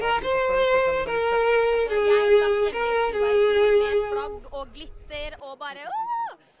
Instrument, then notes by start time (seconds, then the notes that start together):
violin
0.00 A#4
0.22 C5
1.05 A#4
1.88 G#4
2.72 A#4
3.12 G#4